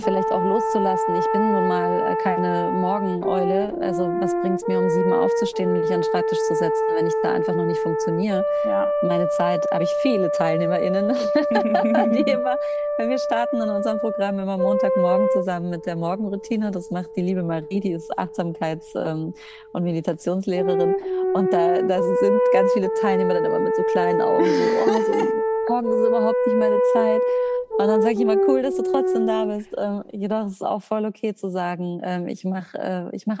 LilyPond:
\new Staff \with { instrumentName = "horn" } { \time 4/4 \tempo 4 = 65 a'2.~ a'8 g'8 | f'4 ais'4 a'2~ | a'4 d''2.~ | d''2.~ d''8. c''16~ |
c''8. a'2.~ a'16~ | a'2~ a'16 g'8 fis'4 b'16~ | b'8. a'2.~ a'16 | b'2 a'8 g'8 fis'4 | }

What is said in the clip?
vielleicht auch loszulassen. Ich bin nun mal äh, keine Morgeneule. Also was bringt es mir, um sieben aufzustehen, mich an den Schreibtisch zu setzen, wenn ich da einfach noch nicht funktioniere? Ja. Meine Zeit habe ich viele TeilnehmerInnen, die immer, wenn wir starten in unserem Programm immer Montagmorgen zusammen mit der Morgenroutine. Das macht die liebe Marie, die ist Achtsamkeits- ähm, und Meditationslehrerin. Und da, da sind ganz viele Teilnehmer dann immer mit so kleinen Augen so, oh, so morgen ist überhaupt nicht meine Zeit. Und dann sage ich immer, cool, dass du trotzdem da bist. Ähm, jedoch ist es auch voll okay zu sagen, ähm, ich mache äh, ich mach